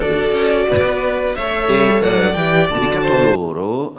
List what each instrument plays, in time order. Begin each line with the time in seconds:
0.00 cello D4, viola F#4, violin A4 D5
0.32 cello C#4
0.68 cello B3, violin B4
1.35 cello A3, viola A4, violin C#5 E5
1.68 cello G3
2.02 cello F#3, violin D5 F#5
2.33 cello E3, viola G4, violin G5
2.69 cello D3, viola F#4, violin A5
3.02 violin C5